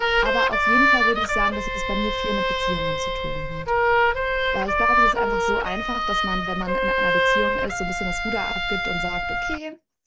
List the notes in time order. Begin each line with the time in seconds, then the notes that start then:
0.00 A#4
0.24 C5
0.52 D5
1.14 D#5
1.28 D5
1.51 C5
3.66 A#4
4.14 C5
4.67 D5
5.15 A#4
5.64 D#5
6.66 C5
7.69 F5